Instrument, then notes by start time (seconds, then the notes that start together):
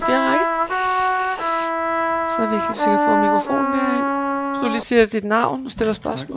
trombone
0.01 E4
0.69 F#4
1.38 E4
2.77 D4
3.45 C#4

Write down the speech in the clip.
4. række. Så vi kan, vi kan få mikrofonen derind du lige siger dit navn og stiller spørgsmål.